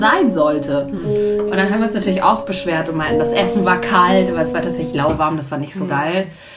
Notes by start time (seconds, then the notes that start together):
0.00 C#4
1.03 G#3
2.03 C#4
3.07 A#3
4.06 B3